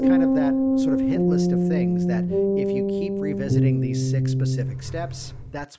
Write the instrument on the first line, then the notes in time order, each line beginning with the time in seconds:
tuba
0.00 C4
1.14 F3
2.29 G3
3.49 C3